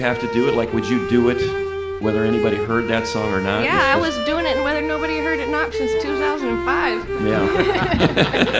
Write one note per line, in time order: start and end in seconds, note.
0.00 0.67 A#4
0.69 2.01 G4
2.01 2.68 G#4
2.69 3.70 A#4
3.72 4.03 C5
4.03 4.37 D5
4.39 4.69 C5
4.69 5.71 A#4
5.72 6.05 A4
6.05 6.38 G4
6.38 7.06 F4
7.06 7.73 G4